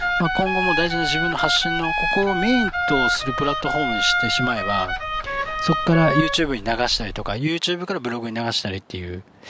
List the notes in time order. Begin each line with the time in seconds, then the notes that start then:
0.00 F5
0.24 F#5
0.45 G#5
0.89 F#5
1.36 F5
1.60 F#5
1.82 G#5
2.26 F#5
2.72 F5
3.19 D#5
3.64 F5
4.55 D#5
4.87 F#5
4.99 D#5
5.25 C#5
5.45 D#5
5.91 C#5